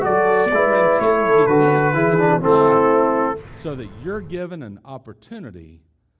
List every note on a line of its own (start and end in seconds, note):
0.00 0.50 F#3
0.00 0.48 F#4
0.00 0.51 A4
0.00 0.99 D5
0.50 0.98 G#3
0.50 1.49 E4
0.50 1.02 B4
0.99 1.46 A3
0.99 1.94 A4
0.99 1.46 C#5
1.46 1.94 D3
1.46 1.94 F#4
1.46 2.41 B4
1.94 2.41 E3
1.94 2.17 E4
1.94 2.40 G#4
2.18 2.40 D4
2.40 3.38 A3
2.40 3.36 C4
2.40 3.35 E4
2.40 3.39 A4